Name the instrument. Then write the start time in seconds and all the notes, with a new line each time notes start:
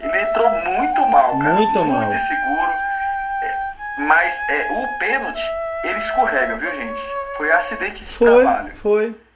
flute
0.00 E5
0.64 F#5
0.93 G5
1.26 A5
1.89 G5
3.76 G#5
5.34 E5
6.63 C#5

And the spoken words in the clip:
Ele entrou muito mal, cara. Muito, muito mal. inseguro. É, mas é, o pênalti, ele escorrega, viu, gente? Foi acidente de foi, trabalho. Foi,